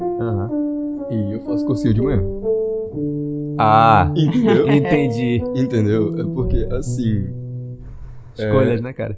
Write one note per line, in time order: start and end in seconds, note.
0.00 0.48 F4
0.48 0.97 D4
0.97 1.45 C#4
1.45 1.94 D4
1.97 2.42 G3
2.42 2.91 A3
2.93 4.41 D3
4.42 4.91 A3
4.91 5.39 A#3
5.39 5.88 B3
5.90 6.38 E3
6.38 6.85 F#3
6.85 7.83 B2